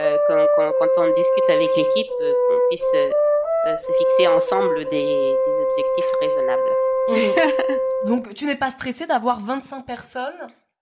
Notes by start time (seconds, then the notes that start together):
0.00 D5
0.68 C5
2.08 B4
2.79 C5
3.10 D5
3.44 E5
3.82 C5
4.45 B4
4.83 C5